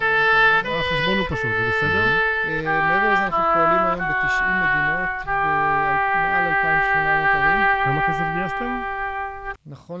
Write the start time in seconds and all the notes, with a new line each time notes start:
0.00 A4
0.64 B4
1.31 A4
2.64 G4
3.30 E4
3.98 F#4
5.25 G4